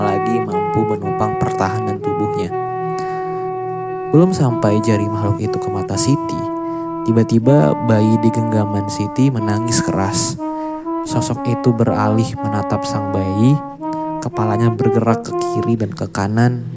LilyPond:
\new Staff \with { instrumentName = "saxophone" } { \time 4/4 \tempo 4 = 122 fis'4 gis'4 fis'2 | gis'4 fis'2.~ | fis'4 e'2 fis'4 | e'2. d'4~ |
d'2. e'4~ | e'4 dis'4 e'8 dis'8 cis'4 | c'4 cis'2. | dis'4 f'4 g'8 ais8 f'4 | }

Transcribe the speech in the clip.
lagi mampu menopang pertahanan tubuhnya. Belum sampai jari makhluk itu ke mata Siti, tiba-tiba bayi di genggaman Siti menangis keras. Sosok itu beralih menatap sang bayi, kepalanya bergerak ke kiri dan ke kanan